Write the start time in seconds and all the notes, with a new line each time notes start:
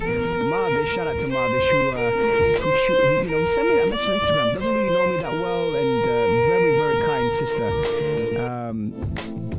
0.00 A#4
1.29 C5
1.96 A#4
2.59 C5
3.28 A#4
3.91 D5
4.60 C5
5.23 A#4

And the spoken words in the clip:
Marvish, shout out to Marvish, who, uh, who, who, you know, sent me that message on Instagram. Doesn't really know me that well, and uh, very, very kind sister. Um,